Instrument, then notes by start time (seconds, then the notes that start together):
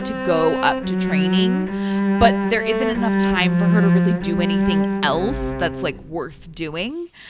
cello
0.00 C4
0.82 F#3
1.68 G3
2.53 A3
2.96 G3
3.36 F3
4.21 G3
5.06 C3